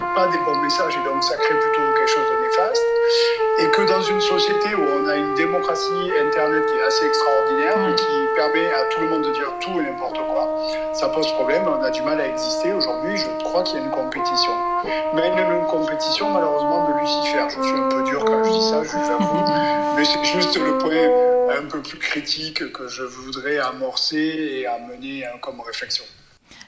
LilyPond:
\new Staff \with { instrumentName = "trombone" } { \time 4/4 \tempo 4 = 89 f'2 a'2 | ais'4 a'4 gis'4 g'4~ | g'4 a'2.~ | a'2 f'4 dis'4~ |
dis'1~ | dis'4 f'4 dis'2 | d'2 c'4 a4 | d'2~ d'8 c'8 b4 | }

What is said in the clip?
pas des bons messages et donc ça crée plutôt quelque chose de néfaste. Et que dans une société où on a une démocratie Internet qui est assez extraordinaire qui permet à tout le monde de dire tout et n'importe quoi, ça pose problème. On a du mal à exister. Aujourd'hui, je crois qu'il y a une compétition mais une, compétition malheureusement de Lucifer. Je suis un peu dur quand je dis ça, je vous avoue, mais c'est juste le point un peu plus critique que je voudrais amorcer et amener hein, comme réflexion.